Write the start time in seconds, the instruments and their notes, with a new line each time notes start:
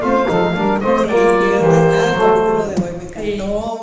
0.00 double bass A3, trombone F4, saxophone C5, oboe F5
0.27 double bass F3, trombone D#4, saxophone A4
0.54 double bass G3, trombone D4, saxophone A#4
0.80 double bass A3, trombone C4, saxophone C5, oboe D#5
1.07 double bass A#3, trombone A#3, saxophone F4, oboe D5
1.58 double bass E3, saxophone G4, oboe C5
2.13 double bass F#3, trombone A3, saxophone A4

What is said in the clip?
Ay, qué bonito para Sí. darle cierre al capítulo de hoy. Me encantó.